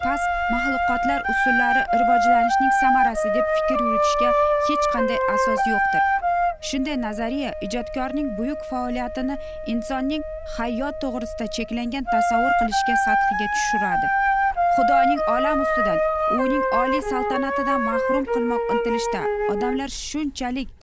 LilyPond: \new Staff \with { instrumentName = "flute" } { \time 4/4 \tempo 4 = 97 f''2 g''4 f''4 | g''4 dis''4 d''2 | c''4 g''4 f''8 dis''4.~ | dis''1~ |
dis''2.~ dis''8 f''8~ | f''8 g''4 gis''4 g''4 f''8~ | f''8 dis''2 c''4 gis'8 | cis''4 c''8 ais'4. gis'4 | }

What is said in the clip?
past maxluqotlar usullari rivojlanishning samarasi deb fikr yuritishga hech qanday asos yo'qdir. Shunday nazariya ijodkorning buyuk faoliyatini insonning hayot to'g'risida cheklangan tasavvur qilishga sathiga tushiradi. Xudoning olam ustidan uning oliy saltanatidan mahrum qilmoq intilishda odamlar shunchalik